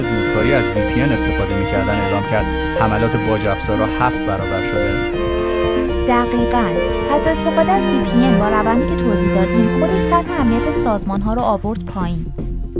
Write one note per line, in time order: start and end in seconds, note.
0.00 0.73 D4
0.00 0.73 F4
0.00 5.13 A#4
0.00 0.75 F5
0.75 1.48 D#4
0.75 1.85 D#4
0.75 1.49 G5
1.49 2.20 A#3
1.49 2.22 F5
1.88 2.23 D4
2.20 3.66 D#3
2.20 4.41 D#4
2.20 4.40 G5
3.66 4.39 D#4
4.39 5.12 D4
4.39 7.30 F4
4.39 5.12 F5
5.12 5.85 A3
5.12 5.87 C5
5.12 5.85 D#5
5.85 6.58 A#3
5.85 9.52 A#4
5.85 7.33 D5
6.61 7.33 A3
7.30 8.06 G3
7.30 7.66 D#4
7.30 8.06 D#5
7.70 8.07 F4
8.06 8.43 F3
8.06 8.76 G4
8.06 8.42 D5
8.42 8.78 D#3
8.42 10.25 C5
8.76 10.24 F3
8.76 9.86 F4
9.52 10.24 A4
9.88 10.25 D#4
10.24 11.01 A#2
10.24 11.00 D4
10.24 10.98 F4
10.24 10.99 A#4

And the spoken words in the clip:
دورکاری از VPN استفاده می‌کردن اعلام کرد حملات باج افزارا هفت برابر شده؟ دقیقا. پس استفاده از VPN با روندی که توضیح دادیم خودش سطح امنیت سازمان ها رو آورد پایین.